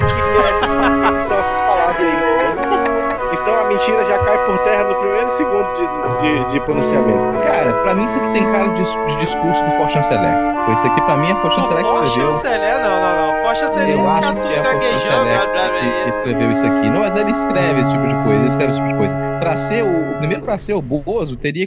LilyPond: <<
  \new Staff \with { instrumentName = "flute" } { \time 4/4 \tempo 4 = 94 dis''4 e''4 fis''4 gis''4 | fis''8 e''8 dis''2.~ | dis''2~ dis''8 b'4 e''8~ | e''8 cis''2 fis''4 f''8~ |
f''8 a''4 ais''2 g''8~ | g''4. ais''4 gis''4.~ | gis''4. e''2~ e''8~ | e''1 | }
  \new Staff \with { instrumentName = "flute" } { \time 4/4 c''4 cis''4 b'2 | cis''4 b'2.~ | b'2~ b'8 fis'4 b'8~ | b'8 a'2.~ a'8~ |
a'8 d''2. ais'8~ | ais'2~ ais'8 c''4.~ | c''4. gis'2~ gis'8~ | gis'1 | }
  \new Staff \with { instrumentName = "trombone" } { \time 4/4 gis'2 fis'4 e'4 | cis'4 fis'2.~ | fis'2~ fis'8 dis'4 e'8~ | e'2~ e'8 d'4.~ |
d'8 f'2. dis'8~ | dis'1~ | dis'4. cis'2~ cis'8~ | cis'1 | }
  \new Staff \with { instrumentName = "double bass" } { \time 4/4 gis4 cis'4 dis'4 e'4 | ais4 b2.~ | b4. b,4 a4 gis8~ | gis8 a2 d'4.~ |
d'2~ d'16 ais4~ ais16 dis'8~ | dis'4. g4 gis4.~ | gis4. cis'2 cis8~ | cis1 | }
>>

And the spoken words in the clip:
que, que, é que, são essas palavras aí, entendeu? Então a mentira já cai por terra no primeiro segundo de, de, de pronunciamento. Cara, para mim isso aqui tem cara de, de discurso do For Chanceler. Pois isso aqui pra mim é Forte Chanceler que escreveu. Chanceler, não, não, não. Forte Chanceler eu acho tudo que é gaguejando. Blá, blá, blá, que, que escreveu isso aqui. Não, mas ele escreve esse tipo de coisa, ele escreve esse tipo de coisa. Pra ser o, o primeiro pra ser o Bozo, teria